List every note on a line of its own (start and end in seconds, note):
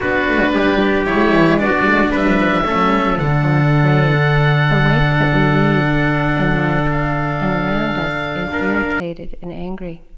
0.00 0.28 B3
0.00 1.05 D4
0.00 0.52 F#4
0.00 1.06 B4
0.28 0.52 A3
0.52 1.05 G3
0.52 1.60 G4
1.05 1.32 F#3
1.05 1.57 E4
1.05 1.58 C#5
1.32 1.58 E3
1.57 1.85 B3
1.57 2.63 D4
1.57 2.10 F#4
1.57 2.11 D5
1.85 2.11 A3
2.10 2.65 G3
2.10 2.63 B4
2.10 3.18 E5
2.65 3.16 A3
2.65 3.18 C#4
2.65 8.51 A4
3.16 8.47 D3
3.16 9.00 D4
3.16 6.90 F#5
6.91 9.00 F5
8.51 9.00 D4
8.51 9.00 A#4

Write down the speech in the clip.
But when we are very irritated or angry or afraid, the wake that we leave in life and around us is irritated and angry